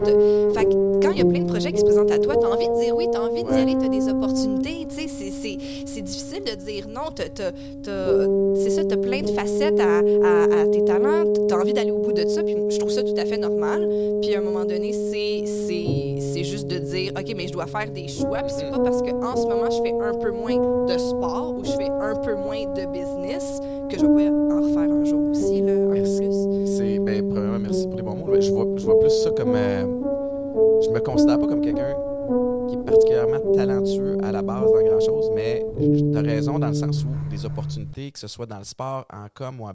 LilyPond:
\new Staff \with { instrumentName = "tuba" } { \time 4/4 \tempo 4 = 52 gis8 g8 f8 gis8 ais4 c'4 | cis'2. g4 | gis1~ | gis4.~ gis16 cis2 cis'16~ |
cis'16 b8 ais4 b4 cis'4~ cis'16~ | cis'8. d'4~ d'16 g2 | fis8 g8 a8 b8 cis'8 a8 d'8 cis'8 | b8 a8 g4 a4 d4 | }